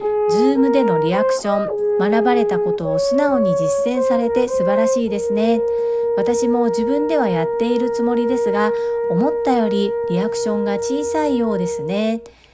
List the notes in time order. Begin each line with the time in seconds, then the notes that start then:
0.00 G#4
0.55 A#4
1.11 C5
1.43 D#5
1.68 G#4
2.82 C#5
3.94 C5
4.22 A#4
4.47 C5
5.06 A#4